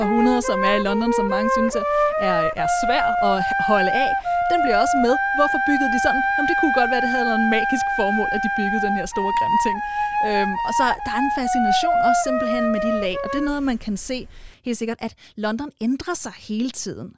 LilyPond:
\new Staff \with { instrumentName = "flute" } { \time 4/4 \tempo 4 = 142 gis'4 c''4 ais'4 c''4 | d''4 dis''4 f''2 | g''2 f''2 | g''1~ |
g''1~ | g''4. ais''4. gis''4~ | gis''4 ais''4 gis''4 fis''4 | f''4 dis''2 cis''4 | }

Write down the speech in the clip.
århundrede, som er i London, som mange synes er, er svær at holde af. Den bliver også med. Hvorfor byggede de sådan? Nå, det kunne godt være, at det havde en magisk formål, at de byggede den her store grimme ting. Øhm, og så der er en fascination også simpelthen med de lag, og det er noget, man kan se helt sikkert, at London ændrer sig hele tiden.